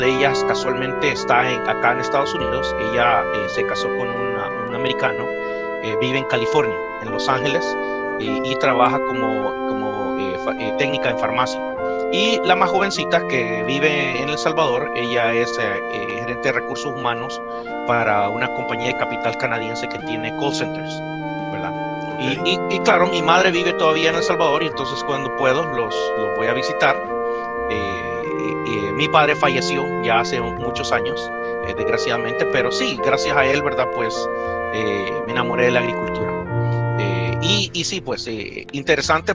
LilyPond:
<<
  \new Staff \with { instrumentName = "trumpet" } { \time 4/4 \tempo 4 = 51 cis''8 b'8 cis''4 d''2 | e''4 c''4 d''4 e''8 c''8 | g''2 f''4 dis''4 | d''2. f''4~ |
f''4 g''2 f''4 | dis''4 d''4 dis''4 d''4 | c''2 d''4 dis''4 | c''4 d''4 c''4 ais'4 | }
  \new Staff \with { instrumentName = "horn" } { \time 4/4 g'8 fis'8 e'4 c''4 b'4~ | b'4 a'4 g'2~ | g'4 c''2 a'4 | ais'1~ |
ais'2. a'4 | ais'2 c''4 ais'4~ | ais'4 a'4 ais'2 | c''4. ais'4 a'8 f'4 | }
  \new Staff \with { instrumentName = "trombone" } { \time 4/4 e'4 a'2 g'4 | e'2 d'4 c'4~ | c'4 dis'4 c'4 f'4~ | f'2. d'4~ |
d'4 dis'4 d'4 c'4 | g'4 f'2. | g'4 f'2 g'4 | f'2 dis'4 d'4 | }
  \new Staff \with { instrumentName = "tuba" } { \time 4/4 g2 fis4 g4 | gis4 a4 b4 c'4~ | c'2 a4 f4 | ais1~ |
ais4 dis2 f4 | g8 a8 ais4 a4 ais4 | dis4 f4 ais4 a8 g8 | a4 ais4 f4 ais,4 | }
>>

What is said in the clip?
de ellas casualmente está en, acá en Estados Unidos. Ella eh, se casó con un americano. Eh, vive en California, en Los Ángeles, eh, y trabaja como, como técnica en farmacia. Y la más jovencita que vive en El Salvador, ella es gerente de recursos humanos para una compañía de capital canadiense que tiene call centers, ¿verdad? Y, claro, mi madre vive todavía en El Salvador y entonces cuando puedo los, los voy a visitar. Eh, mi padre falleció ya hace muchos años, eh, desgraciadamente, pero sí, gracias a él, ¿verdad? Pues eh, me enamoré de la agricultura. Y, y, sí, pues interesante